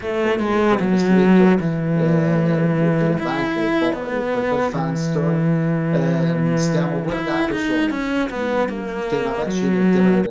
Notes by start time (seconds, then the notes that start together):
0.01 A3
0.39 G#3
0.79 F#3
1.60 E3
3.18 E4
3.93 B3
4.73 E3
7.11 E4
7.51 D#4
7.90 C#4
8.30 B3
8.68 A#3
9.46 F#3